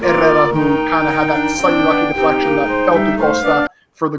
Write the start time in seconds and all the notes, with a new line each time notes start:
0.00 A#3 F4 A#4 D5
0.53 D#3 D#4 G5
1.07 D#4
1.30 D4
1.60 C4 D4 D5
1.86 B3
2.12 C4 D#4 G4
2.41 A#3
2.64 G#3 C5
2.91 G3 E5
3.16 A3 C5 F5
3.41 B3 D4 D5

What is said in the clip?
Herrera, who kind of had that slightly lucky deflection that fell to Costa for the